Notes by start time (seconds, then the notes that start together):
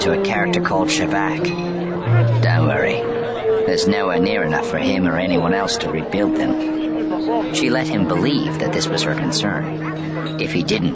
0.00 G3
0.34 F3
0.70 D#3
1.38 F3
2.05 A#2
2.73 A#3
3.41 A3
4.11 A#3
4.79 C4
5.45 A#3
6.13 D#4
7.48 D#3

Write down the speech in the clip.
to a character called Shavak. Don't worry. There's nowhere near enough for him or anyone else to rebuild them. She let him believe that this was her concern. If he did in